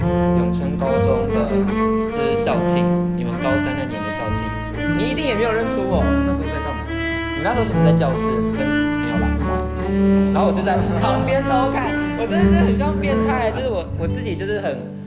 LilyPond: \new Staff \with { instrumentName = "double bass" } { \time 4/4 \tempo 4 = 142 f2 ais4 a8 g8 | a4 ais4 f2 | d'4~ d'16 dis'2 d'8.~ | d'16 dis'4 c'4 cis'4 dis'8.~ |
dis'16 e'2 e4 a8.~ | a16 d'2 fis4 g8.~ | g2 c'4 cis'4 | d'4 g2 a4 | }